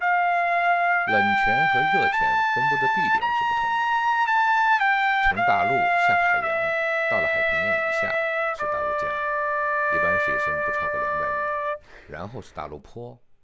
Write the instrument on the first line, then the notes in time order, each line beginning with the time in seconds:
trumpet
0.00 F5
1.07 G5
2.12 A5
3.20 A#5
4.27 A5
4.79 G5
5.36 F5
6.42 E5
8.59 D5